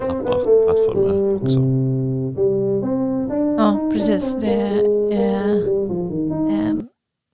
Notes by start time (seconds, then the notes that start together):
0.00 C4
0.25 B3
0.45 A3
0.94 G3
1.41 C3
2.35 G3
2.82 C4
3.29 D4
3.73 D#4
3.99 D4
4.20 C4
4.45 A#3
4.69 G#3
5.16 A#3
5.39 G#3
5.64 G3
5.89 F3
6.09 D#3
6.29 D#4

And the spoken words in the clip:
appar, plattformar också. Ja, precis. Det är, eh,